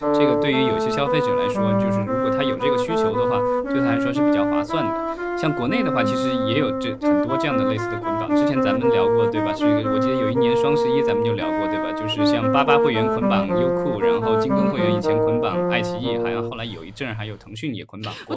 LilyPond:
\new Staff \with { instrumentName = "bassoon" } { \time 4/4 \tempo 4 = 116 d4 a4 b4 g4 | c'4 b8 a8 b4 cis'4 | d'4 e'4 f'4 c'4~ | c'4. d'8 e'8 c'8 f'8 e'8 |
d'8 c'8 ais4 dis'8 d'8 c'4 | ais2 dis'4. d'8 | c'8 ais8 a8 g8 f4 ais8 a8 | g8 f8 dis4 f4 ais,4 | }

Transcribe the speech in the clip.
这个对于有些消费者来说，就是如果他有这个需求的话，对他来说是比较划算的。像国内的话，其实也有这很多这样的类似的捆绑。之前咱们聊过，对吧？是一个我记得有一年双十一咱们就聊过，对吧？就是像八八会员捆绑优酷，然后京东会员以嗯前捆绑爱奇艺，好像后来有一阵儿还有腾讯也捆绑过。